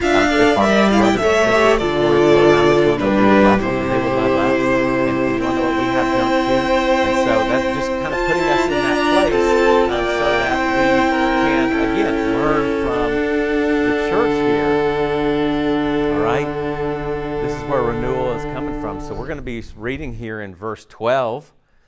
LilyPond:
<<
  \new Staff \with { instrumentName = "violin" } { \time 4/4 \tempo 4 = 100 f''4 e''8 f''16 g''16 e''4 d''4~ | d''4 b'4 c''2~ | c''4 g''2.~ | g''4. a''4 ais''4 a''8~ |
a''8 g''2.~ g''8~ | g''4. fis''2~ fis''8~ | fis''1~ | fis''1 | }
  \new Staff \with { instrumentName = "violin" } { \time 4/4 e''8 d''4. cis''4 a'4~ | a'4 g'2.~ | g'4 c''2.~ | c''2~ c''8 d''4 a'8~ |
a'8 d''4 c''4 ais'4 a'8~ | a'1~ | a'1~ | a'1 | }
  \new Staff \with { instrumentName = "viola" } { \time 4/4 f'8 a'8 ais'8 e'8 a'8 g'8 f'4~ | f'4 d'4 e'2~ | e'1~ | e'4. f'2~ f'8~ |
f'4. e'2~ e'8~ | e'4. d'2~ d'8~ | d'1~ | d'1 | }
  \new Staff \with { instrumentName = "cello" } { \time 4/4 d'4 g4 a4 d4~ | d4 g4 c2~ | c4 c'2.~ | c'4. f'8 e'8 d'4 c'8~ |
c'8 ais4 c'2 cis'8~ | cis'4. d'2 d8~ | d1~ | d1 | }
>>